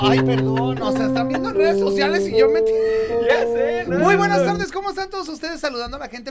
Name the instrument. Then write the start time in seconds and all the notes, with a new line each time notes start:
tuba
0.00 C3
0.80 C4
1.53 G3
2.31 A3
3.09 A#3
3.86 F3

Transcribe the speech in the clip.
Ay, perdón. O sea, están viendo en redes sociales y yo me... ya sé, ¿no? Muy buenas tardes, ¿cómo están todos ustedes saludando a la gente?